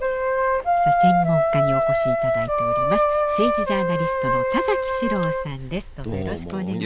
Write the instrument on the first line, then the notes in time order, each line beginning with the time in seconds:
flute
0.00 C5
0.64 F5
1.24 E5
2.47 D5
3.65 C5